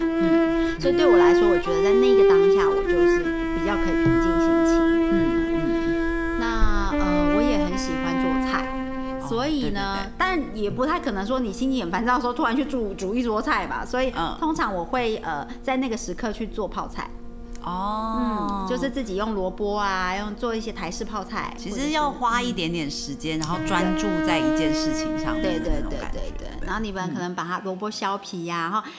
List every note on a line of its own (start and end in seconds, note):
0.00 0.77 E4
0.82 1.63 F4
1.64 2.85 G4
2.85 3.23 F4
3.23 6.88 E4
6.90 7.70 D4
7.70 9.30 C4
9.30 23.49 A#3
23.52 25.95 D#4